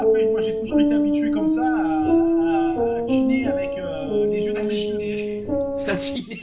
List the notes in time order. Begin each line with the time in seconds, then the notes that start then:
0.00 A3
0.71 D4
1.36 D#4
2.07 E4
2.76 A#3
3.08 C4
3.44 C#4
4.07 G#3
5.48 C#4